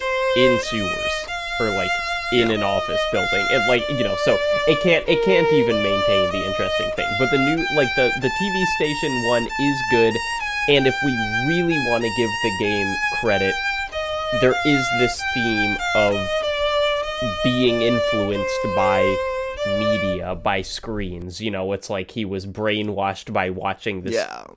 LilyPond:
\new Staff \with { instrumentName = "violin" } { \time 4/4 \tempo 4 = 95 c''4 dis''4 f''2 | dis''4 f''4 d''2 | ais'4 d''4 dis''4 f''4 | g''4 a''4 ais''4 a''4 |
ais''8 gis''8 g''4. gis''8 ais''4 | gis''4 g''4 dis''4 f''4 | g''4 f''8 dis''8 d''4 dis''4 | d''4 c''2 d''4 | }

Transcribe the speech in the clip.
in sewers or like in Yeah. an office building. and like you know, so it can't it can't even maintain the interesting thing. But the new like the the TV station one is good, and if we really want to give the game credit, there is this theme of being influenced by media by screens you know it's like he was brainwashed by watching this Yeah.